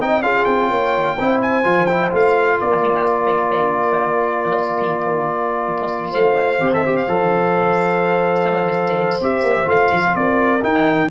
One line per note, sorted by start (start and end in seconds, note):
0.00 0.21 C4
0.00 0.23 D#4
0.00 0.23 D#5
0.00 0.22 G5
0.21 0.45 C#4
0.21 1.17 F4
0.21 0.70 G#4
0.21 0.44 F5
0.44 0.70 C4
0.44 1.39 G5
0.70 1.17 A#3
0.70 1.17 C#5
1.18 1.65 C4
1.18 1.63 E4
1.18 2.59 C5
1.41 1.86 G#5
1.63 2.12 F3
1.63 1.87 F4
1.86 2.09 E4
1.86 2.09 G5
2.09 2.60 A3
2.09 6.58 F4
2.09 2.60 F5
2.59 6.14 A#3
2.59 6.10 A#4
2.59 6.13 D5
6.10 6.60 A3
6.10 10.11 C5
6.10 6.72 F5
6.60 7.07 C4
6.60 6.72 G4
6.72 6.84 A4
6.72 6.96 E5
6.85 7.08 G4
6.96 9.21 F5
7.07 9.19 F3
7.07 9.21 A4
9.20 9.42 C4
9.20 9.65 G4
9.20 9.69 E5
9.42 9.66 A#3
9.65 9.90 A3
9.65 10.59 F4
9.65 10.15 F5
9.92 10.15 F3
10.15 10.62 C4
10.15 11.09 A#4
10.15 10.62 D5
10.62 11.09 D#4
10.62 11.09 G5